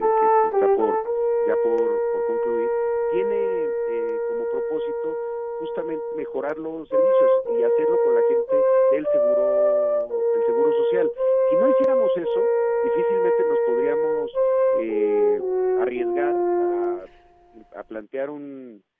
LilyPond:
\new Staff \with { instrumentName = "horn" } { \time 4/4 \tempo 4 = 113 a'4 g'8 a'8 ais'2~ | ais'1~ | ais'1~ | ais'4 c''4 ais'2 |
c''4 d''2 ais'4~ | ais'4 c''2 ais'4~ | ais'2. c''4 | gis'4 fis'4 f'2 | }